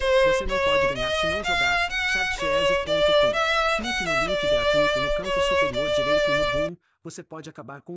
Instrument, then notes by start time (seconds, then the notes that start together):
violin
0.00 C5
0.48 C#5
0.95 D#5
1.44 F5
1.89 F#5
2.38 C#5
2.86 D5
3.33 E5
3.83 F#5
4.05 E5
4.27 D5
5.24 C#5
5.73 D5